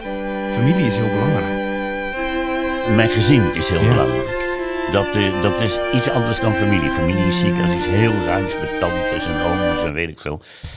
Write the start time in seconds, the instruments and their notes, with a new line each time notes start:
0.00 cello G3, viola D4, violin B4 G5
2.11 cello C4, viola E4, violin C5
2.84 cello D4, viola F4
3.20 violin B4
3.54 cello E4, viola G4, violin C5
4.26 cello F4, viola F4, violin A5
4.59 cello E4
4.96 cello D4, violin D5
5.31 cello C4
5.66 cello A#3, violin G5
6.36 cello C4, viola E4, violin C5
7.08 cello F3, viola F4, violin A5
7.78 cello D4, violin A#4
8.47 viola D#4, cello D#4, violin G5
8.84 violin C5
9.18 cello B3, viola D4, violin D5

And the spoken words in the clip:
familie is heel belangrijk. Mijn gezin is heel Ja. belangrijk. Dat, eh, dat is iets anders dan familie. Familie zie ik als iets heel ruims met tantes en ooms en weet ik veel.